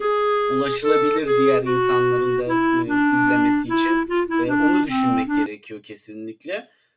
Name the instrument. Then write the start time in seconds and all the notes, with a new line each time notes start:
clarinet
0.00 G#4
0.81 A4
1.24 G#4
1.62 F#4
2.46 E4
2.86 D4
3.66 E4
4.07 F4
4.27 E4
4.46 D4
4.86 C4
5.26 D4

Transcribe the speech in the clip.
ulaşılabilir diğer insanların da e, izlemesi için e, onu düşünmek gerekiyor kesinlikle.